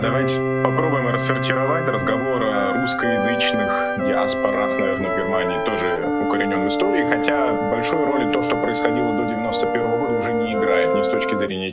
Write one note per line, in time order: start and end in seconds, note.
0.00 2.00 C3
0.00 5.00 G4
0.00 2.96 C5
0.00 2.49 E5
2.01 3.01 C4
2.50 2.99 F5
2.99 3.98 B3
2.99 3.99 D5
2.99 3.98 G5
3.98 4.98 C4
3.98 4.99 C5
3.98 5.48 E5
4.99 5.99 C#4
4.99 6.00 E4
4.99 9.49 A4
5.48 5.98 G5
5.99 9.48 D4
5.99 10.51 D4
5.99 11.49 F5
9.48 10.48 A#3
9.48 10.50 A#4
10.49 11.49 A3
10.49 11.49 C4
10.49 11.49 C5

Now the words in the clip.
давайте попробуем рассортировать. Разговор о русскоязычных диаспорах, наверное, в Германии тоже укоренен в истории, хотя большой роли то, что происходило до 91 года, уже не играет ни с точки зрения